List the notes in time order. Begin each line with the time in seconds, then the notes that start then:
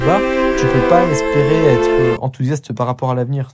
0.00 C4 E4 G4 C5
0.57 B3
1.08 A3 A4
1.62 F4